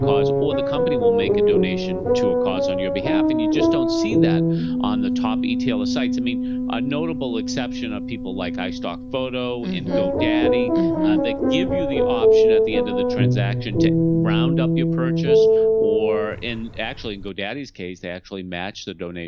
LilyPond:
\new Staff \with { instrumentName = "tuba" } { \time 4/4 \tempo 4 = 118 cis4 cis'8 b8 ais8 gis8 fis4 | b4 cis'4 dis'4 e'4 | e4 b2.~ | b1~ |
b2.~ b8 cis'8 | dis'8 b8 e'8 dis'8 cis'8 c'8 cis'8 b8 | a4 b4 b,4 e4~ | e2 a2 | }